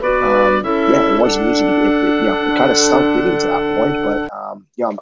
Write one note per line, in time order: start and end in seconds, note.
0.00 0.61 B3
0.00 0.61 F#4
0.00 0.62 B4
0.00 0.63 D5
0.61 1.23 C#4
0.61 1.22 E4
0.61 4.29 A4
0.61 1.23 E5
1.23 2.46 D4
1.23 4.29 D4
1.23 4.29 F#5
2.48 4.29 D3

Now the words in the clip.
um, yeah, it wasn't easy to get. It, you know, it kind of stunk getting to that point, but um, yeah, I'm,